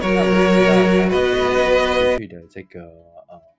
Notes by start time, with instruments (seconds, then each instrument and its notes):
0.00 cello F#3, viola F#4, violin A#4 C#5
1.09 cello B3, violin B4 D#5